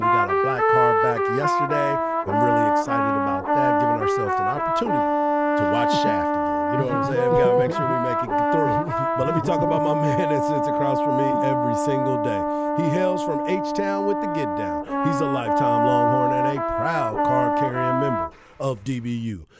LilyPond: \new Staff \with { instrumentName = "trombone" } { \time 4/4 \tempo 4 = 105 f'8 g'8 a'4 g'8 f'8 e'4 | d'4 cis'4 d'4 g'8 fis'8 | e'8 d'2.~ d'8 | cis'8 b4 e'4 d'4 e'8~ |
e'8 d'2.~ d'8~ | d'1~ | d'2 cis'4 d'4~ | d'4 e'4 d'4 e'4 | }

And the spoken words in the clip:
We got our black card back yesterday. I'm really excited about that, giving ourselves an opportunity to watch Shaft again. You know what I'm saying? We got to make sure we make it through. But let me talk about my man that sits across from me every single day. He hails from H Town with the Get Down. He's a lifetime Longhorn and a proud card carrying member of DBU.